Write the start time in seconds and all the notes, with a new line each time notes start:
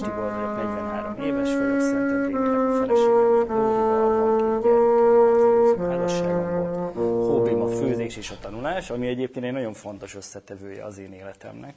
0.00 G#3
1.16 C#4
2.31 C4
2.87 A#3
3.47 A3
4.62 A#3
5.76 F3
6.93 A#2